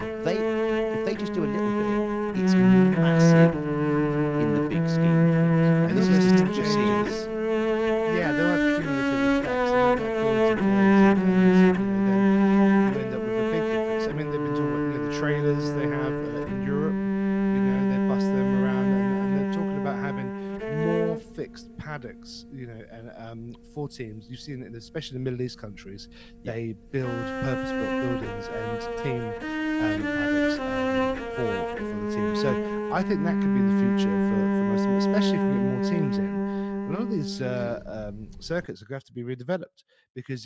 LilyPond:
\new Staff \with { instrumentName = "cello" } { \time 4/4 \tempo 4 = 51 a4 gis4 fis8 e8 d4 | e4 fis8 gis8 a4 d'8 cis'8 | b8 a8 g8 fis8 g4 a4 | d2 g2~ |
g4. a8 ais2~ | ais2. c'4 | ais4 dis'8 d'8 c'8 ais8 gis4 | g1 | }